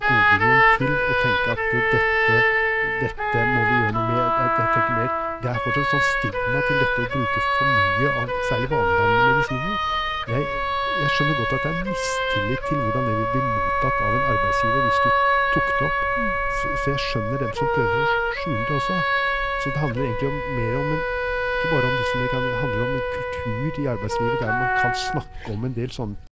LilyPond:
\new Staff \with { instrumentName = "oboe" } { \time 4/4 \tempo 4 = 76 gis'8 a'8 b'4 a'2 | gis'4 e'2 cis''4 | b'4 cis''4. b'8 ais'4 | dis''4 cis''2 c''4 |
cis''1~ | cis''2~ cis''16 ais'4 cis''8.~ | cis''4~ cis''16 b'2~ b'8.~ | b'2~ b'8 ais'8 fis'4 | }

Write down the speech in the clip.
godviljen til og tenke at dette, dette må vi gjøre noe med. Jeg tenker mer, Det er fortsatt et sånt stigma til dette å bruke for mye av særlig vanedannende medisiner. Jeg, jeg skjønner godt at det er en mistillit til hvordan det vil bli mottatt av en arbeidsgiver hvis du tok det opp. Mm. Så, så, jeg skjønner dem som prøver å skjule det også. Så det handler egentlig om, mer om en ikke bare om disse, men det handler om en kultur i arbeidslivet der man kan snakke om en del sånne,